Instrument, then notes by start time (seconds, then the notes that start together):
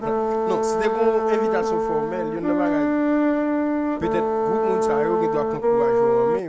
bassoon
0.00 A3
2.40 D4
4.00 A3
5.60 A#3